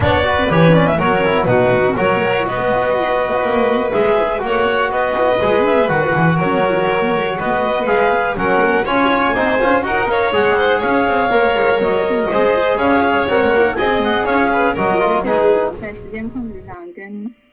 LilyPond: <<
  \new Staff \with { instrumentName = "clarinet" } { \time 4/4 \tempo 4 = 122 d''4 cis''8 d''16 e''16 cis''4 b'4 | cis''4 dis''2. | e''4 fis''4 dis''4. e''8 | fis''4 cis''2 dis''4 |
f''4 fis''4 gis''2 | fis''8 f''8 fis''4 f''2 | dis''2 f''4 fis''4 | gis''8 fis''8 f''4 dis''4 b'4 | }
  \new Staff \with { instrumentName = "violin" } { \time 4/4 cis''8 b'4. ais'4 fis'4 | ais'4 b'2.~ | b'4 cis''4 b'2~ | b'4 ais'2 b'4~ |
b'4 ais'4 cis''4 c''4 | ais'8 cis''4 c''8 cis''2~ | cis''4 c''4 cis''2 | dis''4 cis''8 b'8 ais'4 gis'4 | }
  \new Staff \with { instrumentName = "trombone" } { \time 4/4 d'8 fis'8 g'8 cis'8 fis'8 e'8 dis'4 | fis'1 | gis'4 fis'2 gis'4 | fis'1 |
gis'4 cis'4 f'4 dis'8 f'8 | fis'8 ais'8 gis'2 ais'4~ | ais'4 gis'2 ais'4 | gis'2 fis'8 f'8 dis'4 | }
  \new Staff \with { instrumentName = "double bass" } { \time 4/4 b4 e4 fis4 b,4 | fis4 b2 ais4 | gis4 ais4 b4 gis4 | dis8 e8 fis2 b4 |
gis4 fis4 cis'4 c'8 cis'8 | dis'4 gis4 cis'8 c'8 ais8 gis8 | fis4 gis4 cis'4 c'8 ais8 | c'4 cis'4 fis4 gis4 | }
>>